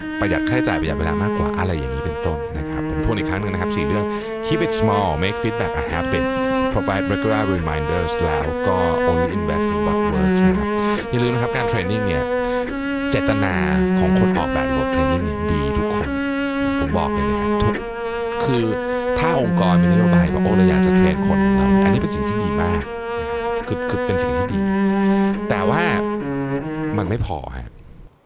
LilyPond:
\new Staff \with { instrumentName = "cello" } { \time 4/4 \tempo 4 = 71 dis'4 gis4 ais4 dis4 | gis4 a4 ais4 c'4 | cis'4 ais4 b4 gis4 | fis8 gis8 ais4 b4 cis'4 |
fis4 c'4 gis4 cis'4 | gis4 ais4 b4 f4 | fis4 g4 gis4 ais4 | b4 g4 gis4 cis8 dis8 | }